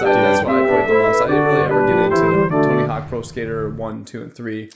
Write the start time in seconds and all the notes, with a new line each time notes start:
0.00 G3 D4 B4 G5
0.45 C4 G4 E5
0.66 B3 D4
0.85 A3 E4 C5
1.09 B4
1.26 D3 F#4 A4 D5
1.66 G3 D4 G4 B4
1.88 F3
2.10 E3 E4 C5
2.31 G3
2.49 D3 A3 F#4 D5